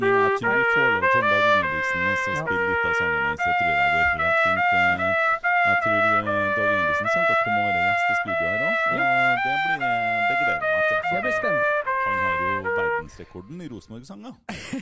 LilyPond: \new Staff \with { instrumentName = "trumpet" } { \time 4/4 \tempo 4 = 147 g'4 ais'4. c''8 d''4 | c''2 ais'2~ | ais'16 f''2 e''4 f''8.~ | f''16 e''4 f''4 e''4 d''8.~ |
d''4~ d''16 e''4 f''4.~ f''16~ | f''16 e''4.~ e''16 f''4 g''4 | f''2 dis''4 f''8 dis''8 | d''4 c''2 ais'4 | }